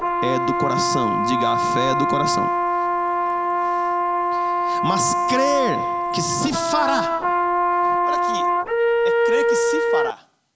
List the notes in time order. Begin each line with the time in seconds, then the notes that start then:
0.00 F4
6.52 E4
7.21 F4
8.67 A#4